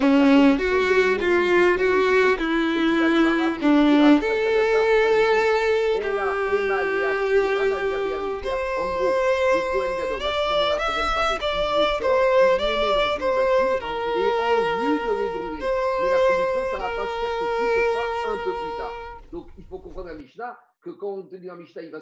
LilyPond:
\new Staff \with { instrumentName = "violin" } { \time 4/4 \tempo 4 = 100 cis'4 fis'4 f'4 fis'4 | e'2 d'4 a'4~ | a'2 g'2~ | g'2 c''2~ |
c''4 d''4 e''4 d''4 | c''4 d''4 c''4 ais'4~ | ais'2 c''2 | ais'1 | }